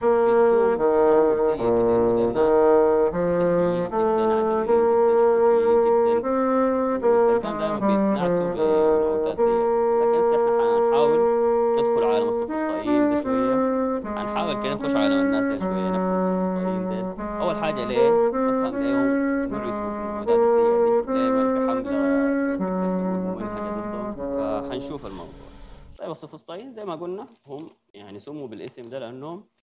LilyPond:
\new Staff \with { instrumentName = "bassoon" } { \time 4/4 \tempo 4 = 77 ais4 dis4 ais,4 dis4 | f4 a4 ais2 | c'4 ais8 gis8 g8 f8 dis4 | ais1 |
dis'8 d'8 c'4 gis4 cis'4 | fis2 gis4 ais8 c'8 | cis'4 gis4 ais4 c'4 | cis'4 fis4 gis4 cis4 | }